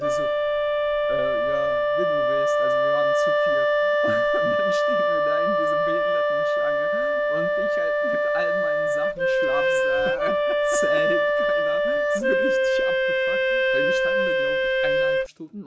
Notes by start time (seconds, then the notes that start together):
0.00 D5
9.16 C5
10.17 D5
12.21 C5